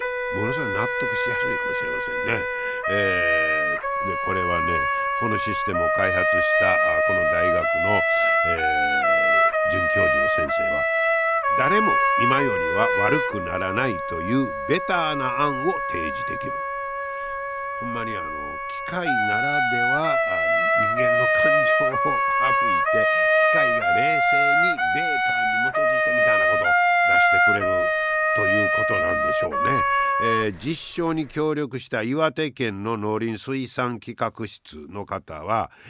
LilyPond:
\new Staff \with { instrumentName = "trumpet" } { \time 4/4 \tempo 4 = 63 b'2. dis''4 | cis''2 dis''2 | e''4 fis''8 e''8 dis''4 e''4 | cis''4 b'4 cis''2~ |
cis''1 | fis''4 e''4 dis''4 cis''4 | dis''4 f''4 fis''4 dis''4 | f''4 dis''2 cis''4 | }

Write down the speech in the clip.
ものすごい納得しやすいかもしれませんね。えー、でこれはねこのシステムを開発したあこの大学の、えー、准教授の先生は誰も今よりは悪くならないというベターな案を提示できる。ほんまにあの機械ならでは人間の感情を省いて機械が冷静にデータに基づいてみたいなことを出してくれるということなんでしょうね、えー、実証に協力した岩手県の農林水産企画室の方は、